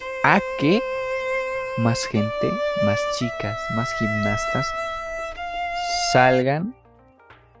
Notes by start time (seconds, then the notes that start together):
0.00 C5
2.15 D5
3.20 E5
5.36 F5